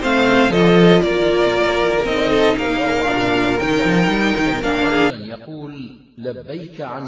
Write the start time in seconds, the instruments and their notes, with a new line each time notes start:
0.00 cello A3, viola C4, violin C5 F5
0.50 cello F3, viola F4, violin A4 D#5
1.02 cello A#3, violin A#4 D5
2.04 cello C4, viola D#4, violin D#5
2.29 violin A4
2.56 cello A#3, violin A#4 F5
3.06 cello A#2, viola D4
3.58 cello D#3, viola D#4, violin G5
3.85 cello F3
4.07 cello G3
4.37 cello D#3
4.61 cello A#3, viola D4, violin F5
4.89 violin G#4